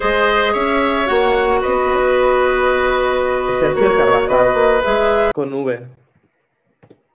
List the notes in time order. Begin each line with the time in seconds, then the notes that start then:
0.00 G#3 G#4 C5 D#5
0.53 C#4 C#5 E5
1.06 A#3 F#4 F#5
1.61 B3 B4 D#5
3.75 A#3 C#5
4.27 B3 B4 D#5
4.54 A#3
4.83 G#3 G#4 E5